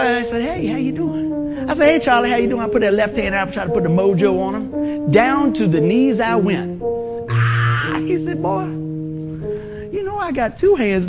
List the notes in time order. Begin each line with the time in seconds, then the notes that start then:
0.00 A#3
0.55 D#3
1.05 D#4
1.29 D4
1.55 C4
1.83 A#3
2.09 G#3
2.36 G3
2.60 G#3
3.12 C#4
3.67 A#3
4.18 C4
4.72 D4
5.22 D#4
5.73 A3
6.26 F3
6.80 A#3
7.28 A#2
7.83 D#3
9.42 G#3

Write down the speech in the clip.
I said, hey, how you doing? I said, hey Charlie, how you doing? I put that left hand out, try to put the mojo on him. Down to the knees I went. Ah, he said, boy, you know I got two hands,